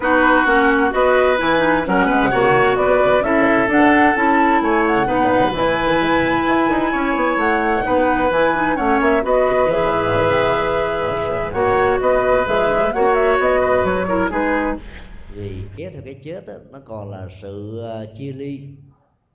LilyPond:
<<
  \new Staff \with { instrumentName = "flute" } { \time 4/4 \tempo 4 = 130 b'4 fis''4 dis''4 gis''4 | fis''2 d''4 e''4 | fis''4 a''4 gis''8 fis''4. | gis''1 |
fis''2 gis''4 fis''8 e''8 | dis''4 e''2.~ | e''4 fis''4 dis''4 e''4 | fis''8 e''8 dis''4 cis''4 b'4 | }
  \new Staff \with { instrumentName = "oboe" } { \time 4/4 fis'2 b'2 | ais'8 b'8 cis''4 b'4 a'4~ | a'2 cis''4 b'4~ | b'2. cis''4~ |
cis''4 b'2 cis''4 | b'1~ | b'4 cis''4 b'2 | cis''4. b'4 ais'8 gis'4 | }
  \new Staff \with { instrumentName = "clarinet" } { \time 4/4 dis'4 cis'4 fis'4 e'8 dis'8 | cis'4 fis'2 e'4 | d'4 e'2 dis'4 | e'1~ |
e'4 dis'4 e'8 dis'8 cis'4 | fis'4 gis'2.~ | gis'4 fis'2 gis'4 | fis'2~ fis'8 e'8 dis'4 | }
  \new Staff \with { instrumentName = "bassoon" } { \time 4/4 b4 ais4 b4 e4 | fis8 gis8 ais4 b4 cis'4 | d'4 cis'4 a4 b4 | e2 e'8 dis'8 cis'8 b8 |
a4 b4 e4 a8 ais8 | b4 e2.~ | e4 ais4 b4 gis4 | ais4 b4 fis4 gis4 | }
>>